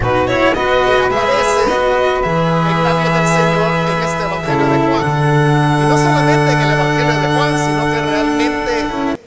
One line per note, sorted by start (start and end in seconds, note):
0.00 0.52 B2
0.00 0.27 D#4
0.00 0.54 F#4
0.00 0.27 B4
0.27 0.55 E4
0.27 0.53 C#5
0.53 1.10 B3
0.53 1.11 F#4
0.53 4.43 B4
0.53 1.09 D#5
1.09 1.65 G#3
1.09 1.66 G#4
1.09 1.65 E5
1.67 2.24 B3
1.67 2.23 F#4
1.67 2.22 D#5
2.22 4.45 E3
2.22 4.45 G#4
2.22 4.98 E5
4.44 5.01 C#3
4.44 5.00 E4
4.44 9.15 A4
4.98 8.07 D3
4.98 8.89 D4
4.98 9.15 F#5
8.08 8.90 D4
8.89 9.15 C#4
8.89 9.15 E4